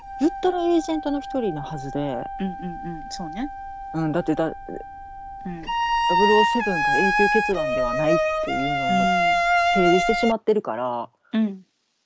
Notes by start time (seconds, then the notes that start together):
0.00 G5
5.66 A#5
6.60 G#5
7.54 D#5
8.47 F5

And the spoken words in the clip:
言ったらエージェントの一人なはずで、うん、うん、うん、そうね。うん、だってだうん、007が永久欠番ではないっていうのうをん、提示してしまってるから、っうん。